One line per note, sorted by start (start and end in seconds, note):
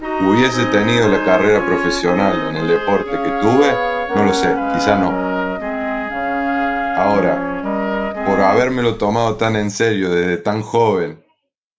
0.00 0.51 D#4
0.00 0.48 F#4
0.00 1.01 D#5
0.00 0.52 A#5
0.48 1.03 C4
0.48 1.50 D#4
0.48 3.06 G#5
1.01 1.53 G#3
1.01 1.51 C5
1.51 2.03 C#4
1.51 2.02 F4
1.51 2.02 C#5
2.02 2.53 C4
2.02 2.53 D#4
2.02 2.53 D#5
2.53 3.04 G#3
2.53 4.06 G#4
2.53 3.05 C5
3.04 3.55 C#4
3.04 4.55 C#5
3.04 4.07 F5
3.55 4.06 B3
4.06 4.59 A#3
4.06 5.58 C#4
4.06 4.56 F#5
4.55 5.08 G#3
4.55 5.06 B4
4.55 5.07 F5
5.08 5.59 F#3
5.08 5.59 A#4
5.08 6.09 D#5
5.58 6.10 G#3
5.58 6.08 C4
5.58 7.63 G#4
6.08 7.12 C#3
6.08 8.11 C#4
6.08 7.11 F5
7.12 7.62 F3
7.12 7.63 C#5
7.62 8.13 G3
7.62 8.14 A#4
7.62 8.64 D#5
8.14 8.65 G#3
8.14 8.65 C4
8.14 8.65 G#4